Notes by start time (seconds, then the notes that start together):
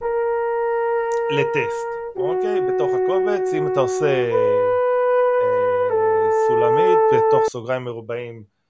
0.01 A#4
2.15 F#4
4.30 B4
5.89 A4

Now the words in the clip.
לטסט, אוקיי? בתוך הקובץ, אם אתה עושה אה, סולמית בתוך סוגריים מרובעים